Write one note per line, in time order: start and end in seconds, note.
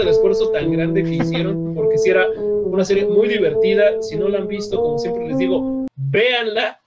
0.02 0.61 A3
0.61 1.76 E3
1.76 2.35 A3
2.36 2.62 G#3
2.62 2.91 F#3
2.94 3.52 G#3
3.52 4.11 A3
4.11 4.70 G#3
4.72 5.29 A#3
5.29 5.88 C4